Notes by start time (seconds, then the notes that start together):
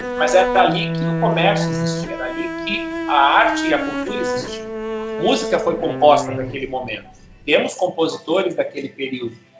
0.00 B3
0.67 E3
2.06 E4
3.42 D#4
3.75 C#4
4.07 B3
4.46 A3
5.80 C3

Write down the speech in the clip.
mas era ali que o comércio existia, era ali que a arte e a cultura existiam. Música foi composta naquele momento. Temos compositores daquele período,